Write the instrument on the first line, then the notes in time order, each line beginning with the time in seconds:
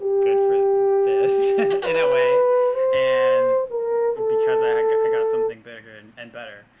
horn
0.00 G4
1.83 B4
2.74 C5
3.70 A#4
4.16 A4